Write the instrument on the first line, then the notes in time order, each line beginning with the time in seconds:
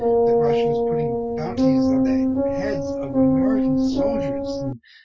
tuba
0.00 A#3
1.56 C4
2.34 C#4
3.13 C4
3.95 C#4